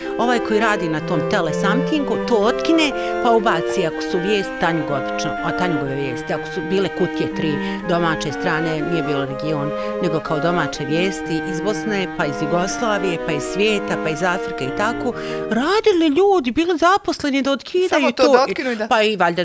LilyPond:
<<
  \new Staff \with { instrumentName = "clarinet" } { \time 4/4 \tempo 4 = 123 c''2. d''4~ | d''4 e''4 f''4 d''4 | g''2 f''2 | g''2. ais''4 |
gis''4 fis''4 f''4 dis''4~ | dis''4 f''4 g''2~ | g''4 f''2 dis''4 | f''2. dis''4 | }
  \new Staff \with { instrumentName = "horn" } { \time 4/4 g'4 a'8 b'8 c''2 | b'4 c''2 ais'4~ | ais'4 c''2 ais'4~ | ais'1 |
c''4 ais'4 gis'8 ais'8 c''4~ | c''4 cis''8 c''8 ais'2~ | ais'4 b'4 ais'8 gis'8 fis'4 | b'4 ais'4. gis'8 g'4 | }
  \new Staff \with { instrumentName = "viola" } { \time 4/4 e'2 g'4 a'4 | g'2 f'2 | dis'2. d'4 | dis'1~ |
dis'4 cis'8 dis'8 f'8 g'8 gis'4~ | gis'2 dis'2~ | dis'2 d'4 dis'4~ | dis'2 d'4 ais4 | }
  \new Staff \with { instrumentName = "cello" } { \time 4/4 c'8 b8 a4 e4 f4 | g4 c'8 ais8 a4 ais4 | dis'8 d'8 c'8 ais8 gis4 ais4 | dis2 dis'4 g4 |
gis4 ais8 c'8 cis'4 gis4~ | gis4 cis'4 dis'4 dis4~ | dis4 gis4 ais8 b4 ais8 | gis4 ais4 ais,4 dis4 | }
>>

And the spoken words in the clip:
ovaj koji radi na tom telesamtingu to otkine pa ubaci ako su vijesti Tanju Gobično, a Tanjugove vijesti, ako su bile kutije tri domaće strane, nije bilo region, nego kao domaće vijesti iz Bosne, pa iz Jugoslavije, pa iz svijeta, pa iz Afrike i tako, radili ljudi, bili zaposleni da otkidaju Samo to da otkinu i da- pa i valjda